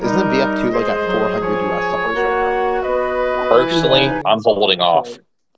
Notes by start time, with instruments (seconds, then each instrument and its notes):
0.00 bassoon G3, clarinet D#4, oboe A#4, flute D#5
0.70 bassoon G#3, clarinet G#4, oboe C5
1.06 bassoon F#3
1.40 bassoon F3, oboe C#5, flute G#5
2.12 bassoon A#3, clarinet F#4, flute F#5
2.82 bassoon B3, oboe B4, flute D#5
3.53 bassoon E3, clarinet E4, flute G#5
3.86 clarinet D#4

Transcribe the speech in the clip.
Isn't VF2 like at 400 US dollars right now? Personally, yeah, I'm holding off.